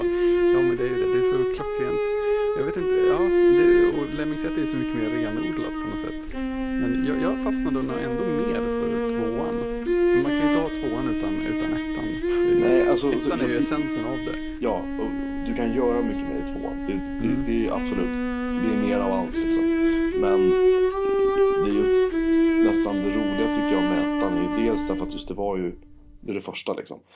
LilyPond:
\new Staff \with { instrumentName = "viola" } { \time 4/4 \tempo 4 = 76 f'4 fis'4 gis'4. fis'8 | f'4 dis'2. | c'2 ais2~ | ais8 f'8 d'8 dis'2 f'8~ |
f'8 dis'2 cis'4.~ | cis'2~ cis'8 b4.~ | b8 e'4 fis'4 g'4 fis'8 | e'4 d'2. | }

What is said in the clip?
Ja, ja, men det är ju det. Det är så klockrent. Jag vet inte, ja, det, och Lemmings 1 är ju så mycket mer renodlat på något sätt. Men jag, jag fastnade nog ändå mer för tvåan. Men man kan ju inte ha tvåan utan, utan ettan. Nej, alltså, ettan är ju essensen av det. Ja, du kan göra mycket mer i tvåan. Det, det, Mm. det är absolut. Det är mer av allt liksom. Men eh, det är just nästan det roliga tycker jag med ettan. Är ju dels därför att just det var ju det, är det första liksom.